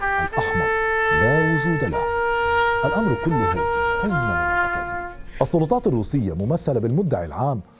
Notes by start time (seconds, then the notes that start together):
0.00 G4
0.31 A4
1.91 A#4
3.30 A4
3.55 A#4
4.08 F4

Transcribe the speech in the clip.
الأحمر لا وجود له. الأمر كله حزمة من الأكاذيب. السلطات الروسية ممثلة بالمدعي العام